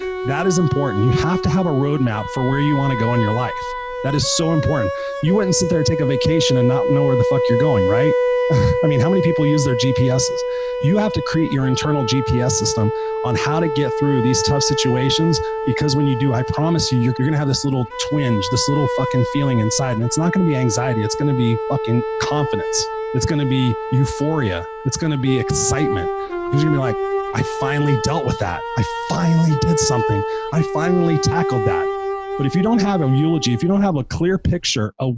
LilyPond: \new Staff \with { instrumentName = "violin" } { \time 4/4 \tempo 4 = 57 fis'2 b'2 | cis''4 b'2.~ | b'2. a'4~ | a'1~ |
a'4 b'2 a'4~ | a'1 | g'4 f'8 g'8 a'4 ais'4 | a'4 g'2. | }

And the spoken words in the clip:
that is important. You have to have a roadmap for where you want to go in your life. That is so important. You wouldn't sit there and take a vacation and not know where the fuck you're going, right? I mean, how many people use their GPSs? You have to create your internal GPS system on how to get through these tough situations because when you do, I promise you, you're, you're going to have this little twinge, this little fucking feeling inside. And it's not going to be anxiety, it's going to be fucking confidence. It's going to be euphoria. It's going to be excitement because you're going to be like, I finally dealt with that. I finally did something. I finally tackled that. But if you don't have a eulogy, if you don't have a clear picture of